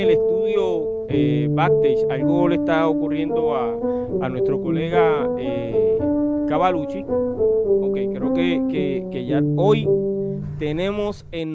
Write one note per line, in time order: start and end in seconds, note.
0.00 1.09 A3
1.10 1.64 D3
1.64 2.19 A3
2.19 3.28 D4
3.29 3.81 A#3
3.81 4.08 B3
4.11 4.37 F#3
4.37 4.63 G3
4.63 4.91 E3
4.91 5.17 A3
5.17 5.43 B3
5.43 5.70 C#4
5.71 5.99 A3
5.99 6.52 D4
6.52 7.07 C#4
7.08 7.36 B3
7.37 7.64 A3
7.64 8.18 G3
8.20 8.74 C4
8.74 9.27 F#3
9.27 9.81 D3
9.84 10.38 G3